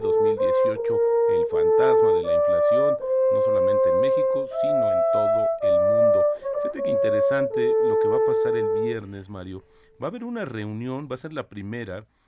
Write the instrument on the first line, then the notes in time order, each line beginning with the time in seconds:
horn
0.00 A4
0.36 C5
0.76 A#4
1.49 A4
2.23 D5
3.00 C5
4.51 E5
5.60 D5
6.41 C#5
6.54 D5
6.75 C#5
7.50 A4